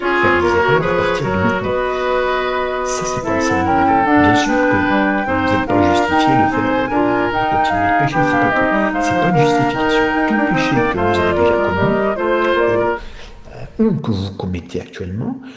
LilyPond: <<
  \new Staff \with { instrumentName = "flute" } { \time 4/4 \tempo 4 = 148 cis''1 | dis''1 | e''8 fis''8 g''4 fis''4 g''4~ | g''2 f''4 g''4 |
gis''2 g''4 f''4 | g''8 f''8 dis''4 f''2 | g''2. f''8 dis''8 | d''4 dis''4 c''4 d''4 | }
  \new Staff \with { instrumentName = "oboe" } { \time 4/4 gis'4 ais'4 b'4 ais'4 | b'1 | a'4 ais'8 a'4. b'4~ | b'4 c''4 ais'2 |
c''4 ais'2 gis'4 | g'2 c''4 ais'4~ | ais'2 dis''8 d''8 c''4 | ais'2 c''4. ais'8 | }
  \new Staff \with { instrumentName = "clarinet" } { \time 4/4 f'4. fis'8 gis'4 fis'4~ | fis'1 | e'2 d'2~ | d'4 dis'4 f'4 dis'4~ |
dis'4 f'4 dis'2 | d'4 dis'2 d'4 | dis'2. f'4~ | f'4 g'4 f'2 | }
  \new Staff \with { instrumentName = "bassoon" } { \time 4/4 cis'8 c'8 ais4 f4 fis4 | b1 | c'4 cis'4 d'4 b4 | g4 c'4 d'4 dis'4 |
c'4 d'4 dis'2 | b4 c'8 g8 gis8 f8 ais4 | dis4 dis'8 d'8 c'8 ais8 a4 | ais8 gis8 g4 a4 ais4 | }
>>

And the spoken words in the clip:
faire des erreurs à partir de maintenant. Ça, c'est pas le salut, mes amis. Bien sûr que vous n'êtes pas justifié de faire, euh, de continuer le péché, c'est pas le point. C'est pas une justification. Tout péché que vous avez déjà commis, ou, euh, ou que vous commettez actuellement,